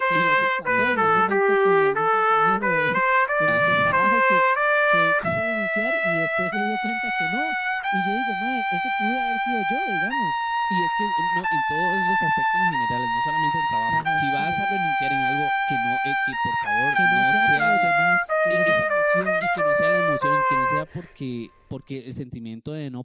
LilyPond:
\new Staff \with { instrumentName = "trumpet" } { \time 4/4 \tempo 4 = 92 c''4 b'8 a'8 g'4 a'4 | b'8 c''8 d''4 c''4 d''4 | e''2 fis''2 | g''2.~ g''8 ais''8~ |
ais''4. a''2 ais''8~ | ais''4. g''2~ g''8~ | g''4 ais''8 gis''8 g''4 f''4 | dis''4 d''8 dis''16 f''16 d''4 c''4 | }